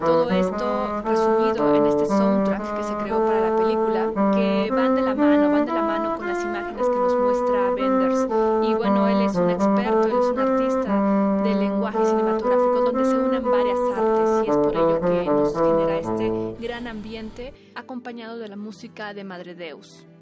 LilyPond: \new Staff \with { instrumentName = "bassoon" } { \time 4/4 \tempo 4 = 116 e8 fis8 gis4 a4 d4 | g4 gis4 a2 | g4 c'4 d'4 e'4 | f'4 b2 c'4 |
a4 g4 f8 g8 a8 b8 | c'4 g2 a4 | b4 c'4 b4 a4 | d8 e8 f8 d8 e4 a,4 | }